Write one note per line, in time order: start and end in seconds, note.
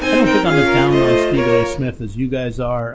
0.00 0.43 C4
0.00 0.44 D#4
0.00 0.24 C5
0.00 0.23 G#5
0.24 0.47 A#4
0.24 0.45 G5
0.43 0.87 C#4
0.43 1.76 F4
0.43 0.89 F5
0.49 0.65 G#4
0.65 0.87 A#4
0.89 1.33 A3
0.89 1.34 C5
0.89 1.34 D#5
1.34 1.79 A#3
1.34 1.78 A#4
1.34 1.80 C#5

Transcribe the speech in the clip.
I don't think I'm as down on Stephen A. Smith as you guys are.